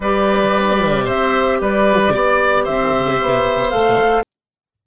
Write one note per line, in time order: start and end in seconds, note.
0.00 1.06 G3
0.00 3.70 G4
0.00 1.04 B4
0.00 1.07 D5
1.04 1.60 C4
1.04 1.57 C5
1.04 1.60 E5
1.60 2.13 G3
1.60 2.13 B4
1.60 2.65 D5
2.13 2.67 B3
2.13 2.63 D5
2.63 3.21 C4
2.63 4.23 C5
2.63 3.69 E5
3.21 3.73 B3
3.69 4.23 A3
3.69 4.23 A4
3.69 4.22 F5